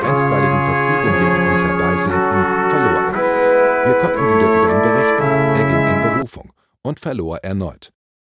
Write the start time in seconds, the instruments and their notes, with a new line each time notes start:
0.00 double bass C#3, trombone F4, trumpet G#4 C#5
1.04 double bass F3, trombone C#4
2.09 double bass F#3, trumpet F#4 A4
3.12 double bass G#3, trombone B3, trumpet E4 B4
4.16 double bass A3, trombone A3, trumpet C#5
4.68 trumpet D5
5.19 double bass C#3, trumpet E5
5.69 trombone G#3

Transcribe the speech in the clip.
einstweiligen Verfügung gegen uns herbeisehnten, verlor er. Wir konnten wieder über ihn berichten. Er ging in Berufung und verlor erneut.